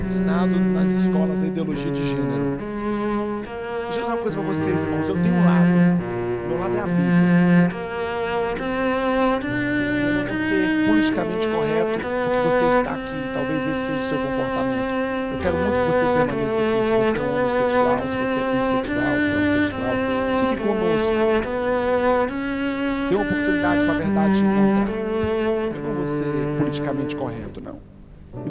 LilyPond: \new Staff \with { instrumentName = "cello" } { \time 4/4 \tempo 4 = 70 fis2 cis4 gis4 | ais4 dis4 f4 ais,4 | f4 ais4 c'4 d'4 | dis'4 a4 b4 c'4~ |
c'2 b4 a4 | b4 c'4 d'4 c'4 | a4 b4 cis'4 d'4 | g4 a4 d2 | }